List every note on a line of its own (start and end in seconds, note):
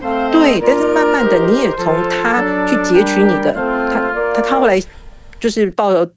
0.00 0.58 A3
0.00 0.59 C4
0.00 0.59 C5
0.00 0.29 F5
0.29 0.58 D#5
0.58 1.17 A#3
0.58 1.18 F4
0.58 1.77 A#4
0.58 1.18 D5
1.18 1.77 D#3
1.18 1.76 G4
1.18 2.36 C5
1.76 2.35 F3
1.76 2.35 F4
1.76 2.93 A4
2.35 2.94 F#3
2.35 3.53 D4
2.35 2.93 D5
2.93 3.55 G3
2.93 3.52 G4
2.93 3.52 A#4
3.54 4.14 A3
3.54 4.12 C4
3.54 4.72 F4
3.54 4.13 C5
4.12 4.71 A#3
4.12 4.73 A#3
4.12 4.72 D5